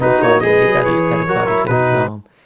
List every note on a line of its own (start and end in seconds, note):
0.00 0.21 B3
0.00 0.42 D#4
0.00 0.44 F#4
0.00 0.21 B4
0.21 0.43 A#3
0.21 0.40 C#5
0.40 0.65 G#3
0.40 1.26 G#4
0.40 1.27 B4
0.40 0.82 D#5
0.66 0.85 F#3
0.84 1.27 E3
0.84 1.66 C#5
1.27 1.68 F#3
1.27 1.46 F#4
1.27 1.65 A#4
1.46 1.67 E4
1.65 2.09 B2
1.65 2.09 D#4
1.65 2.07 F#4
1.65 2.08 B4